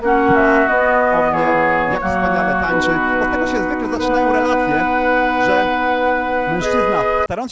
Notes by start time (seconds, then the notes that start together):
0.00 A#3 C#4 F#4 F#5
0.35 E5
0.67 B3 D#5
1.32 E3 G#4 C#5
2.00 F#3 A#3 F#4
2.66 B2 D#4 B4
3.97 B3 B4 F#5
6.60 G#4 D#5